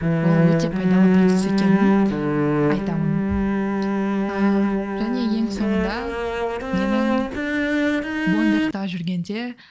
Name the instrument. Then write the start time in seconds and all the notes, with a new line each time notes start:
cello
0.01 E3
0.72 F#3
1.41 G3
2.10 D3
2.77 G3
5.60 A3
5.91 A#3
6.61 C4
7.34 D4
8.02 D#4